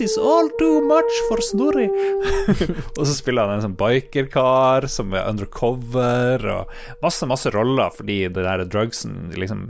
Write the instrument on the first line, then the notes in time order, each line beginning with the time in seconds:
horn
0.00 A4
0.50 A#4
1.48 G4
2.48 A#4